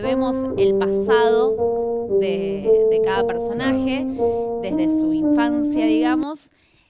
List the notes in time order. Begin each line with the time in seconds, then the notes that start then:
0.03 C4
0.55 G3
1.06 A3
1.57 A#3
2.08 G3
2.64 A3
3.14 A#3
3.63 C4
4.18 A#3
4.70 D#4
5.22 D4
5.73 D#4